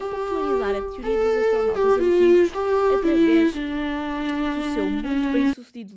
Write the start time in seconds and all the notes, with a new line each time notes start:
0.00 G4
1.03 A4
1.75 G4
1.99 F4
2.53 G4
3.03 E4
3.53 D4
5.04 C#4